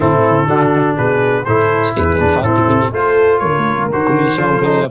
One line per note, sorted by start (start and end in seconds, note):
0.00 0.48 A2
0.00 0.47 C4
0.00 0.47 E4
0.00 0.96 A4
0.47 0.97 D3
0.47 1.45 D4
0.47 0.96 F#4
0.97 1.46 B2
0.97 1.45 G#4
0.97 1.44 B4
1.44 1.95 A2
1.44 2.19 E4
1.44 1.96 A4
1.44 1.93 C5
1.96 2.41 E2
1.96 2.41 G#4
1.96 2.43 B4
2.19 2.43 D4
2.41 2.90 A2
2.41 2.93 C4
2.41 2.90 E4
2.41 2.92 A4
2.91 3.40 A3
2.91 3.91 F4
2.91 3.39 A4
2.91 3.39 C5
3.39 3.92 A#3
3.39 4.36 A#4
3.39 3.87 C#5
3.92 4.37 D#3
3.92 4.38 F#4
3.92 4.85 C5
4.37 4.85 F3
4.37 4.63 F4
4.37 4.85 A4
4.64 4.85 D#4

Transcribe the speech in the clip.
infondata. Sì, infatti, quindi mh, mm, come dicevamo prima della